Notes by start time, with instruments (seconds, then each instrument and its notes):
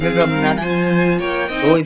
0.00 cello F3, viola C4, violin G#4 F5
0.28 cello G3, violin A#4
0.60 cello F3, viola F4, violin C5 G#5
1.18 cello A#3, violin C#5 G5
1.48 cello C4, viola D#4, violin D#5